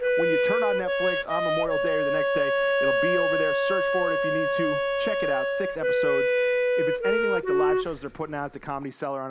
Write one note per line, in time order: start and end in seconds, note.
0.00 0.82 B4
0.84 1.26 C#5
1.27 1.67 D#5
1.67 5.78 C#5
5.80 7.00 B4
7.00 7.41 A#4
7.42 7.83 F#4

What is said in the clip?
When you turn on Netflix on Memorial Day or the next day, it'll be over there. Search for it if you need to. Check it out. Six episodes. If it's anything like the live shows they're putting out at the Comedy Cellar on